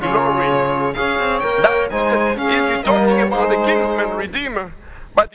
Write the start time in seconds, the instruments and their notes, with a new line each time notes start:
0.00 cello C#3, trombone F4, saxophone G#4, violin C#5
0.94 cello C#4, trombone G#4, saxophone C#5, violin F5
1.19 cello C4
1.39 cello A#3, trombone A#4, violin G5
1.89 cello G#3, trombone D#4, saxophone C5, violin G#5
2.35 trombone C#4, cello C#4, saxophone G#4, violin F5
2.81 cello G3, trombone A#3, saxophone A#4, violin D#5
3.09 violin C#5
3.30 cello G#3, trombone D#4, saxophone G#4, violin C5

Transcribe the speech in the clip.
glory. That's what is he talking about the kinsman redeemer, but